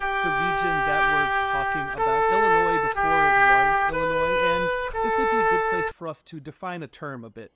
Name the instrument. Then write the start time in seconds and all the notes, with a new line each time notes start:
oboe
0.00 G4
1.97 A4
2.95 G4
3.92 B4
4.93 A4